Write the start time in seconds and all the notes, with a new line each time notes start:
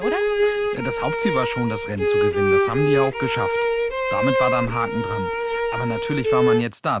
0.00 G#4
0.77 A#4
1.98 G#4
2.33 G4
2.73 G#4
3.12 A#4
3.90 C5
4.69 A#4
6.23 A4